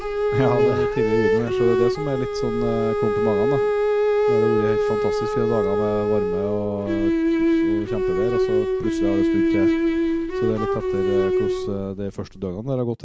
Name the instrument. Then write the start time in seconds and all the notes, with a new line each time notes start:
viola
0.00 G#4
0.93 A4
1.45 F#4
1.94 G#4
6.86 E4
7.86 F#4
8.83 E4
10.29 F#4
10.56 G4
10.80 F#4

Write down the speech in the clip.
Ja, det, I tidligere juni, her, så det er det som er litt sånn uh, klump i magen. da. Det har vært helt fantastisk fine dager med varme og, og kjempevær, og så plutselig har det snudd til Så det er litt etter hvordan de første døgnene der har gått.